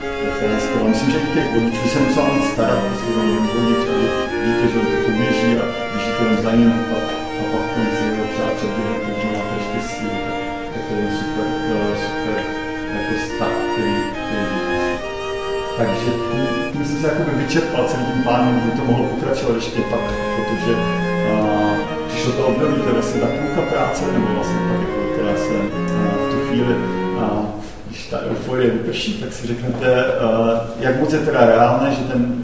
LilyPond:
<<
  \new Staff \with { instrumentName = "violin" } { \time 4/4 \tempo 4 = 70 f''4 g''4 gis''4 ais''4~ | ais''8 gis''4 g''4 f''4 g''8~ | g''2~ g''8 f''4.~ | f''8 g''2~ g''8 gis''8 ais''8~ |
ais''8 gis''4 ais''4. gis''8 g''8~ | g''2. gis''4~ | gis''4 g''8 dis''4. f''4 | ais'4 c''4 cis''4 ais'4 | }
  \new Staff \with { instrumentName = "violin" } { \time 4/4 gis'4 ais'4 c''8 cis''8 dis''4 | d''8 dis''8 ais'4 c''8 d''4 dis''8~ | dis''8 ais'4 c''2 ais'8~ | ais'1~ |
ais'8 dis''2 d''4 ais'8~ | ais'2. c''4 | cis''8 c''8 ais'4 gis'2 | fis'2 gis'4. fis'8 | }
  \new Staff \with { instrumentName = "viola" } { \time 4/4 cis'2 dis'4. f'8 | g'4 f'8 g'8 a'8 ais'4.~ | ais'8 dis'2. d'8~ | d'8 dis'2. f'8~ |
f'8 dis'8 f'8 g'4 f'4 dis'8~ | dis'1 | gis4 ais4 c'4 cis'4~ | cis'4 dis'4 cis'2 | }
  \new Staff \with { instrumentName = "cello" } { \time 4/4 cis'8 c'8 ais4 gis4 g8 gis8 | ais8 c'8 d'8 dis'4 ais4 dis'8~ | dis'4 d'8 c'8 ais8 gis4 ais8~ | ais8 dis2 dis'4 d'8~ |
d'8 c'4 ais2 dis8~ | dis2. gis4 | f4 dis4 gis4 cis4 | fis8 f8 dis4 f8 cis8 fis4 | }
>>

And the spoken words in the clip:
trefené skvěle. Myslím, že i těch vodičů se musel nic starat, prostě ten ten vodič a vy víte, že on to poběží a běžíte jenom za ním a pak, a pak v konci ho třeba předběhnete, že máte ještě sílu, tak, tak to je super, uh, super jako stav, který, který má takže tím, tím jsem se jakoby vyčerpal celým tím plánem, by to mohlo pokračovat ještě pak, protože uh, přišlo to období, to je vlastně ta půlka práce, nebo vlastně pak jako teda se uh, v tu chvíli, uh, když ta euforie vyprší, tak si řeknete, uh, jak moc je teda reálné, že ten